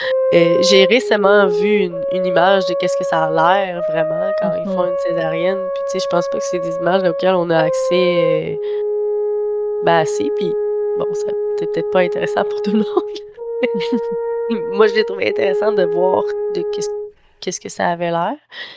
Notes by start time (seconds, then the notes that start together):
0.00 C5
0.95 G#4
1.90 C#5
3.75 D#5
4.67 C#5
7.49 C5
8.44 G#4
13.37 A#4
15.24 G#4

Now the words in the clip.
Heu, j'ai récemment vu une une image de qu'est-ce que ça a l'air vraiment quand ils font Mmh une césarienne, puis tu sais, je pense pas que c'est des images auxquelles on a accès, ben, assez, puis bon, ça c'est peut-être pas intéressant pour tout le monde. Moi, je l'ai trouvé intéressant de voir de qu'est-ce qu'est-ce que ça avait l'air.